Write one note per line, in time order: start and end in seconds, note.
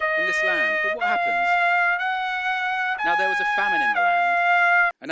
0.00 0.97 D#5
1.00 1.99 F5
1.99 2.97 F#5
2.98 3.94 G#5
3.94 4.91 F5